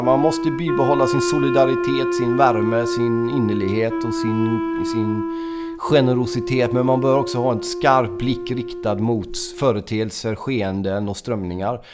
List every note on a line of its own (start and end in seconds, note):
0.00 0.64 E4
0.64 3.86 F4
3.86 5.79 E4
5.79 9.66 F4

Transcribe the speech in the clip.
Man måste bibehålla sin solidaritet, sin värme, sin innerlighet och sin, sin generositet. Men man bör också ha en skarp blick riktad mot företeelser, skeenden och strömningar.